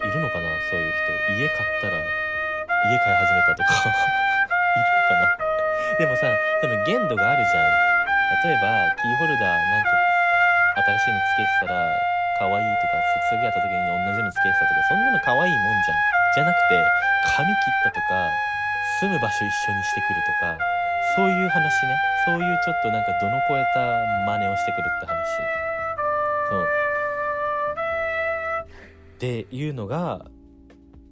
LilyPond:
\new Staff \with { instrumentName = "trumpet" } { \time 4/4 \tempo 4 = 67 dis''2. f''4 | g''4 f''4 dis''2 | f''4 g''4 gis''4 f''4 | g''4 f''2. |
g''4 gis''4 f''4 g''4 | gis''2. f''4 | g''4 f''2. | e''4 d''2 e''4 | }